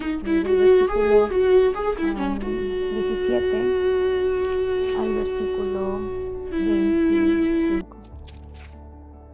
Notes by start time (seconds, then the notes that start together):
0.00 D#4
0.25 E4
0.45 F#4
0.88 G#4
1.30 F#4
1.74 G#4
1.98 E4
2.16 C#4
2.41 F#4
6.51 E4